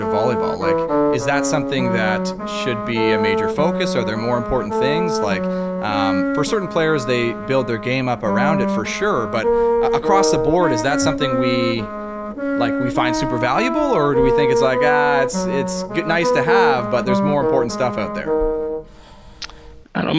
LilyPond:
\new Staff \with { instrumentName = "bassoon" } { \time 4/4 \tempo 4 = 102 a4 e8 d8 cis4 fis4 | gis4 a4 fis4 gis4 | a4 fis4 cis'4 gis4~ | gis2 g4 gis4 |
ais4 dis4 dis'8 cis'8 c'4 | gis4 cis'4 dis'4 e'4 | ais4 b4 fis4 gis8 b8 | ais8 gis8 g8 dis8 gis4 dis4 | }